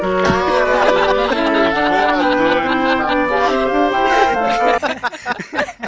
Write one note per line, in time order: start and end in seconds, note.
0.00 0.44 F#3
0.00 0.87 F#4
0.00 0.43 A#4
0.00 0.43 C#5
0.43 1.30 B3
0.43 1.30 B4
0.43 1.30 D5
0.88 1.32 G4
1.30 1.73 C#4
1.30 1.73 E4
1.30 2.17 A4
1.30 1.72 E5
1.72 2.17 D4
1.72 2.60 D4
1.72 2.15 F#5
2.19 2.62 B3
2.19 2.61 B4
2.19 3.27 G5
2.61 3.05 C4
2.61 3.06 E4
2.61 3.05 C5
3.05 3.47 B3
3.05 3.27 D4
3.05 3.49 D5
3.28 4.12 G4
3.28 3.49 F5
3.47 3.69 C4
3.47 4.58 C5
3.47 3.68 E5
3.68 3.92 D4
3.68 3.90 F5
3.91 4.33 E4
3.91 4.34 G5
4.12 4.23 A4
4.25 4.36 A#4
4.33 4.55 A3
4.33 4.78 A4
4.33 4.78 F5
4.58 4.78 B3
4.58 4.78 D5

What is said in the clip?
caralhinhos voadores na porta do banheiro?